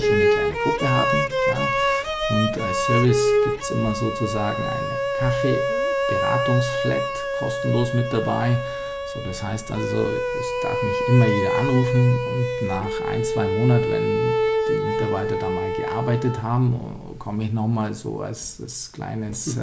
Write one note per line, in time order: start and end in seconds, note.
0.00 0.52 G#4
0.53 0.78 A#4
0.78 1.29 C#5
1.30 1.54 C5
1.54 2.04 C#5
2.04 2.55 D#5
2.59 3.06 C#5
3.06 3.58 G#4
3.59 9.74 C#5
9.74 12.81 B4
12.83 16.42 A4